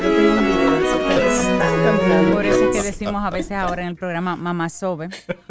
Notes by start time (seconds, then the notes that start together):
0.00 C#4 E4 G#4 E5
0.37 A#3 C#4 F#4
0.81 B3 D#4 D#5
1.01 A#3 C#4
1.18 G#3 B3 B4 E5
1.41 F#3 D#5
1.59 E3 G#4 C#5
1.98 F#3 F#4 A#4
2.21 E4
2.38 B2 D#4 B4
2.44 F#4